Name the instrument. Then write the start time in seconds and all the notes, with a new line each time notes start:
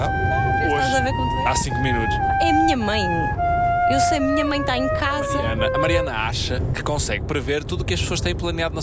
flute
0.00 G5
1.08 A#5
1.68 G#5
2.20 G5
2.79 G#5
3.36 F5
4.18 D#5
4.44 C#5
4.72 D#5
5.03 C#5
5.57 C5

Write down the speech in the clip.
Já, vês, estás a ver como tu és? Há 5 minutos. É a minha mãe. Eu sei, minha mãe está em casa. Mariana, a Mariana acha que consegue prever tudo o que as pessoas têm planeado na